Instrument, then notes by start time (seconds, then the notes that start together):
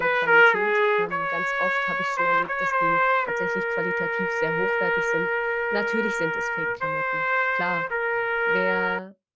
trumpet
0.00 B4
0.26 A#4
0.54 G#4
1.10 C#5
2.16 C5
2.47 C#5
2.71 C5
3.26 A#4
6.80 C5
7.90 A#4